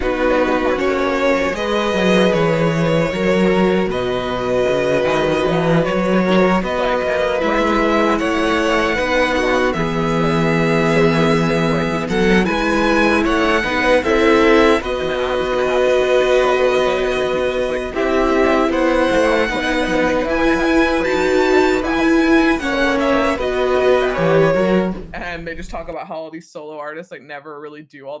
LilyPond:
<<
  \new Staff \with { instrumentName = "violin" } { \time 4/4 \tempo 4 = 77 b'4 cis''4 dis''4 cis''4~ | cis''4 dis''2~ dis''8 cis''8~ | cis''8 dis''4 e''4 fis''4.~ | fis''8 e''2. fis''8 |
gis''4 fis''4 e''4 dis''4~ | dis''2. e''4 | fis''2 gis''4 a''4 | gis''4 fis''8 e''8 dis''4 cis''4 | }
  \new Staff \with { instrumentName = "violin" } { \time 4/4 fis'2 b'2 | ais'4 b'2. | ais'8 b'2 cis''4 b'8 | fis'8 gis'2. a'8 |
b'4 cis''8 b'8 a'4 b'4~ | b'2. g'4 | c''4 b'2.~ | b'4 cis''4 b'4. ais'8 | }
  \new Staff \with { instrumentName = "viola" } { \time 4/4 dis'4 cis'4 gis'2 | fis'1~ | fis'4. e'2 dis'8~ | dis'8 b2.~ b8 |
e'4. dis'8 e'4 fis'4~ | fis'2. e'4~ | e'4 dis'4 e'4 fis'4 | e'4 cis'4 fis'4 g'8 fis'8 | }
  \new Staff \with { instrumentName = "cello" } { \time 4/4 b4 ais4 gis8 fis8 e4 | fis4 b,4 cis8 dis8 e8 fis8~ | fis8 b8 ais8 gis4 a4 b8~ | b8 e2. fis8 |
gis4 a8 b8 c'4 b4~ | b2. c'4 | b8 a8 b4 e'4 dis'4 | e'4 ais4 b4 e8 fis8 | }
>>